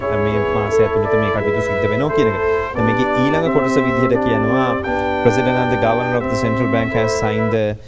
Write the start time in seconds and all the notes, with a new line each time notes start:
0.00 C#4 E4 G#4 C#5
0.32 B3
0.67 A3 A4
1.04 D5
1.38 G#3 B4 E5
2.06 A3 A4 C5
2.73 B3 D4 G4 D5
3.44 C4 E5
4.12 D4 D5
4.47 C4
4.83 B3 D4 G5
6.19 C4 E5
6.88 A3 E4 C5
7.23 B4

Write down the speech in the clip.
මේ මාස ඇතුළත මේ කටයුතු සිද්ධ වෙනෝ කියනක මේක ඊළඟ කොටස විදිහට කියනවා President and the Governor of the Central Bank has signed the